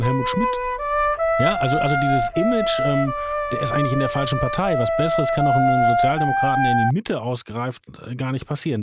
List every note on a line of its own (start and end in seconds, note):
0.01 0.78 B4
0.78 1.16 D5
1.17 1.52 E5
1.52 2.29 F5
2.33 3.06 E5
3.06 4.59 D5
4.62 5.37 E5
5.37 6.14 F5
6.14 6.91 G5